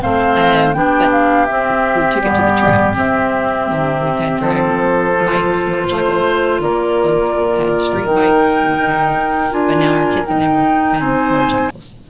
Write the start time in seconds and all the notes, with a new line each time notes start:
0.00 A3 C4 C5 F5
0.73 B3 D4 G4 G5
1.11 F5
1.45 C4 E5
2.20 G3 B3 D5
2.93 C4 E5
3.70 C3
4.40 F3 A4 C5
5.16 F4
5.88 A3 C5
6.61 A#3 A#4 D5
7.35 A#2
8.03 D#3 G5
8.10 D#4
8.78 D#4
9.50 D4 F4 G#5
10.26 D#4 G5
10.98 C4 C5 G#5